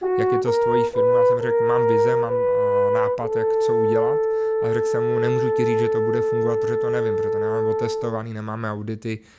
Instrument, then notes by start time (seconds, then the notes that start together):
horn
0.01 F#4
0.45 A#4
0.93 B4
1.39 A#4
2.28 B4
3.20 A4